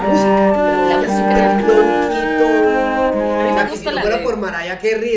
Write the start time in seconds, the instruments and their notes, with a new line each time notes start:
0.00 cello G3, horn G4 D5, flute A#5
0.50 cello D4, horn F#4, flute A5
0.77 horn C5
1.06 cello G3, horn D4 A#4, flute G5
1.58 cello D4, horn F4, flute G#5
2.08 cello D#4, horn D#4, flute G5
2.64 cello C4, horn C5
3.13 cello G#3, flute G#5